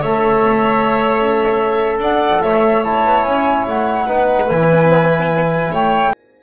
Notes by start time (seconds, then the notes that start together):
0.00 A3 A4 C#5 E5
1.98 D4 D5 F#5
2.42 A3 C#5 E5
2.83 E4 A5
3.04 B3
3.24 C#4 G#5
3.67 A3 F#5
4.06 B3 D#4 B4
4.49 E3 E4 G#5
5.71 A3 C#5 G5